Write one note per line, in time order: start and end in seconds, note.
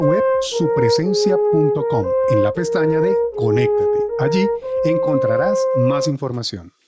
0.00 0.50 C5
0.52 1.03 A#4
1.03 1.78 G#4
1.78 2.02 A#4
2.02 2.54 C5
2.55 3.32 A#4
3.32 4.08 G#4
4.08 4.60 A#4
4.62 6.16 C5